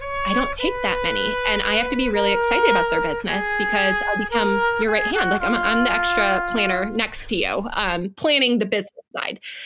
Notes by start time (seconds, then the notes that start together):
0.00 C#5
0.58 B4
2.14 A#4
3.27 G#4
4.30 A#4
4.86 G#4
5.14 F#4
5.39 F4